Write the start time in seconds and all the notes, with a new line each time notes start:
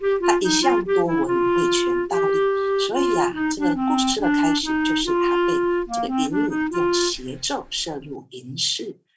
0.00 G4
0.20 F4
0.41 D#4
0.61 F4
0.85 G4
1.05 E4
1.25 F4
2.08 G4
2.91 F4
3.32 D#4
3.57 D4
3.74 C4
4.19 D4
4.62 D#4
5.04 F4
5.86 A#3
6.07 C4
6.29 D4
6.48 D#4
6.70 F4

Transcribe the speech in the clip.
他一向多闻未全道力，所以啊，这个故事的开始就是他被这个淫女用邪咒摄入淫室，